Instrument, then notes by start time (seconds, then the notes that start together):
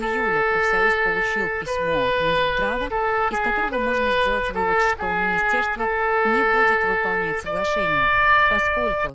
oboe
0.00 A4
1.66 B4
2.90 A4
3.31 G#4
3.71 B4
4.54 A4
4.98 G#4
5.78 A4
7.45 D5